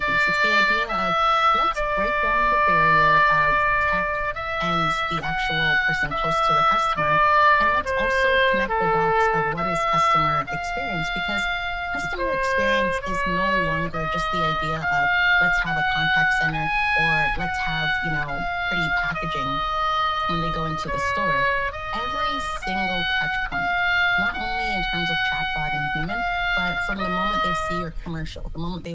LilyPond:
\new Staff \with { instrumentName = "oboe" } { \time 4/4 \tempo 4 = 69 d''4 e''4 d''2~ | d''4 e''4 fis''4 e''4 | d''4 c''4 a'4 e''4 | f''2 c''4 cis''4 |
dis''4 f''4 fis''4 gis''4 | fis''4 f''4 dis''2 | cis''4 dis''4 fis''4 f''4 | fis''2 f''4 dis''4 | }